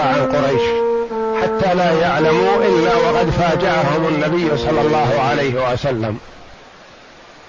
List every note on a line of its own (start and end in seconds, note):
0.00 0.50 C4
0.50 1.06 A#3
1.09 1.64 A3
1.64 2.17 F3
2.17 3.28 A#3
3.29 4.39 F3
4.39 5.50 A#2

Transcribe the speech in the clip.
عن قريش حتى لا يعلموا إلا وقد فاجأهم النبي صلى الله عليه وسلم.